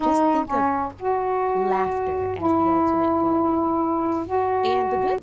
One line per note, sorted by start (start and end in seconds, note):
0.00 0.45 D#4
0.45 0.92 C#4
0.99 2.37 F#4
2.37 4.26 E4
4.26 5.18 F#4